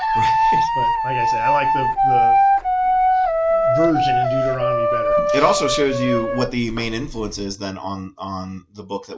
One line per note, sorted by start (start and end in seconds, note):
0.00 0.64 A5
0.64 0.96 A#5
0.96 1.94 A5
1.95 2.60 G5
2.62 3.26 F#5
3.26 3.91 E5
3.92 4.23 F#5
4.23 4.56 E5
4.58 5.86 D5
5.86 6.51 C#5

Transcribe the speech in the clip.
Right. but like I say, I like the the version in Deuteronomy better. It also shows you what the main influence is then on on the book that